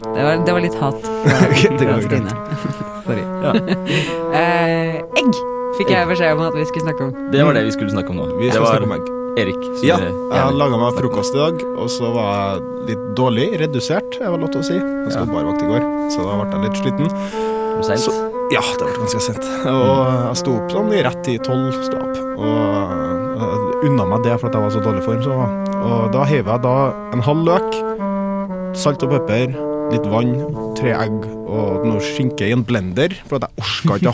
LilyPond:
\new Staff \with { instrumentName = "bassoon" } { \time 4/4 \tempo 4 = 59 a,4 a4 gis4 fis4 | e4 b2 cis'4 | b1~ | b2 cis'4 d'4 |
g4 a4 b4 c'4 | f4 c'4 d'8 c'8 b4 | c'4 g4 gis4 a8 g8 | fis8 e8 d4 a,4 d4 | }